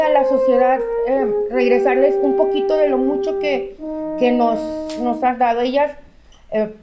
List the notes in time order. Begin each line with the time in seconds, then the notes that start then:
0.00 C5
0.76 A#4
1.15 G#4
1.52 G4
3.78 D#4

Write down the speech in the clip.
a la sociedad eh, regresarles un poquito de lo mucho que, que nos, nos has dado. Ellas eh,